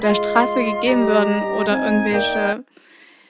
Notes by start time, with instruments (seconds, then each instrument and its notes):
0.00 tuba G#3, trombone F4, horn D#5, trumpet C6
0.85 tuba G3, trombone G4, trumpet A#5
1.68 tuba C4, trombone D#4, trumpet G#5
2.11 tuba A#3, horn D5, trumpet G5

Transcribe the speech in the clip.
der Straße gegeben würden oder irgendwelche,